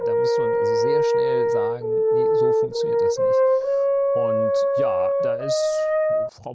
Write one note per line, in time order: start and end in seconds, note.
0.00 1.79 A#4
1.80 2.70 A4
2.71 3.16 A#4
3.16 3.61 C5
3.61 5.39 C#5
5.39 6.29 D#5